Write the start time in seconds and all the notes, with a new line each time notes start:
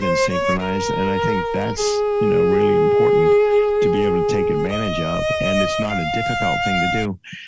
0.00 C5
0.29 C#5
0.59 A#4
1.76 G#4
4.70 D#5
5.88 F5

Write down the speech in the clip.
been synchronized. And i think that's you know really important to be able to take advantage of. And it's not a difficult thing to do.